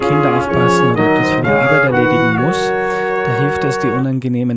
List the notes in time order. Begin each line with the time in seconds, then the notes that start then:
0.00 C#4 F4 G#4
0.48 F3 G#4 C#5
0.94 D#3 F#3 A#4 D#5
1.21 C5
1.43 C#3 G#3 C#5 F5
1.65 G#4
1.86 D#3 F#4 B4
1.92 F#5
2.13 E3
2.36 F#3 A#4 C#5